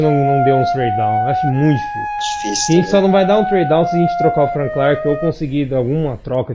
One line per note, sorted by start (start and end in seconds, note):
0.00 0.73 F5
0.73 1.50 F#5
1.50 3.03 G#5
3.03 3.80 F#5
3.80 4.57 F5
4.57 5.34 D#5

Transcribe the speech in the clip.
não, não dê uns trade down. Eu Acho muito difícil. A Difícil. gente só não vai dar um trade down se a gente trocar o Frank Clark ou conseguir alguma troca